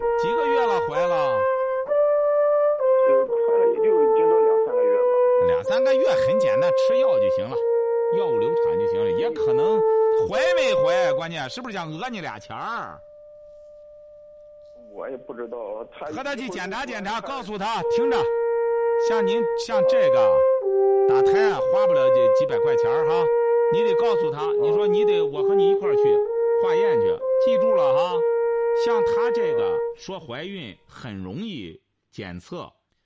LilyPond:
\new Staff \with { instrumentName = "horn" } { \time 4/4 \tempo 4 = 64 ais'4 c''4 d''4 c''8 ais'8 | a'4 b'4 c''2 | ais'2 a'4 c''4 | d''1~ |
d''2. ais'4~ | ais'4 c''4 g'4 c''4 | ais'2 gis'4 g'8 gis'8 | ais'4 c''4 ais'2 | }